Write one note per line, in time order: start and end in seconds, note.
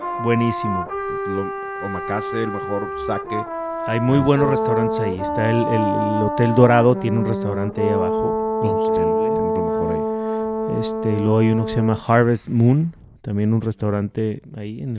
0.00 0.86 F4
0.88 3.24 G4
3.25 3.46 F4
3.46 4.31 E4
4.32 5.17 A3
5.17 6.88 D4
6.89 7.73 G3
7.73 12.01 A3